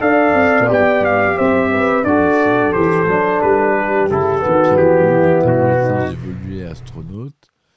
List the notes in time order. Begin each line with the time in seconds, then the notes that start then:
0.00 D4 A4 D5 F5
0.33 C4
0.67 B3 G4 G5
1.04 F5
1.36 C4 C5 E5
1.72 B4
2.03 D4 F#4 A4 D5
2.72 E3 G4 C5
3.06 F#3 D4
3.41 G3 B4
3.77 G4
4.10 C#3 E4 A4
4.39 D#3 B3
4.46 F#4
4.76 E3 G4
5.11 E4
5.43 B2 F#4
5.81 D#4